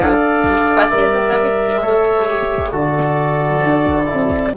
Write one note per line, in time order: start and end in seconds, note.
0.00 0.91 D4
0.00 0.91 A4
0.00 1.81 D5
0.00 0.89 F5
0.89 1.81 G3
0.89 1.81 A#4
0.89 2.70 E5
1.81 2.72 A3
1.81 2.27 A4
1.81 2.71 C#5
2.29 2.72 G4
2.71 3.63 D3
2.71 4.05 F#4
2.71 4.53 A4
2.71 4.53 D5
3.63 4.08 D4
4.05 4.51 E4
4.12 4.53 C4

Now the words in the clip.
Да. Ами това си е за завист. Има доста колеги, които Да. много искат